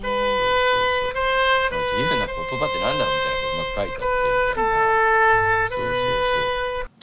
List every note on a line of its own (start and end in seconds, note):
0.03 1.14 B4
1.14 1.70 C5
1.70 2.27 B4
2.27 3.98 C5
4.00 4.56 B4
4.56 5.70 A4
5.70 6.84 B4